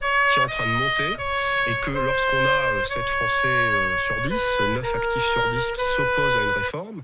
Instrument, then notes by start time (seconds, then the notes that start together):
oboe
0.01 C#5
0.47 D#5
1.18 C#5
1.93 C5
2.89 C#5
4.30 B4
4.82 A#4
5.77 B4